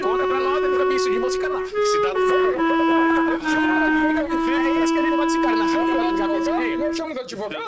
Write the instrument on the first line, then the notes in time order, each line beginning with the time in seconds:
clarinet
0.00 F#4
1.71 G#4
2.11 F#4
2.54 E4
3.40 D#4
4.25 E4